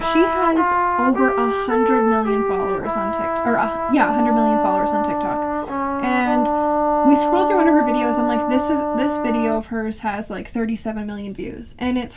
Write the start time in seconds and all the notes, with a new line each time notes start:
0.00 E4
0.56 F4
1.15 G4
1.69 A4
2.25 G4
2.84 E4
3.97 D4
5.68 C#4
6.24 D4